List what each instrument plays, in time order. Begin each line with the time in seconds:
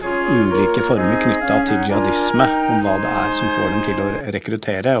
0.00 bassoon C#3, clarinet F4, oboe G#4, flute C#5
0.50 bassoon A#3, oboe A#4
0.94 bassoon C4, clarinet D#4, oboe G#4, flute D#5
1.41 bassoon C#4, clarinet C#4, flute F5
1.64 clarinet D#4, flute F#5
1.87 bassoon D4, clarinet F4, oboe A#4, flute G#5
2.33 bassoon D#4, clarinet D#4, flute G5
2.81 bassoon G#3, oboe C5, flute G#5